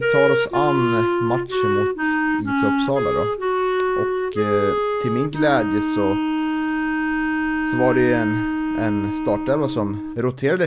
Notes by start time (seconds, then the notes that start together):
0.00 A#4
0.50 F4
1.48 F#4
1.94 D#4
2.42 C#4
2.92 G#4
3.38 F#4
4.33 G#4
5.32 D#4